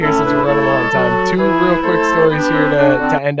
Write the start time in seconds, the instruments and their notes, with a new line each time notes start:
0.00 bassoon A2, clarinet C#4, oboe E4, flute A4
0.23 clarinet D4, flute B4
0.42 bassoon A3, clarinet E4, oboe A4, flute C#5
0.68 bassoon G#3
0.90 bassoon F#3, clarinet F#4, flute A4
1.36 bassoon E3, clarinet E4, oboe G#4, flute B4
1.81 bassoon A3, oboe A4, flute C5
2.28 bassoon B3, clarinet D4, oboe G4, flute B4
2.52 bassoon C4
2.76 bassoon D4, oboe F#4, flute A4
2.97 bassoon D3, clarinet C4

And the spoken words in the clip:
here, since we're running low on time, two real quick stories here to to end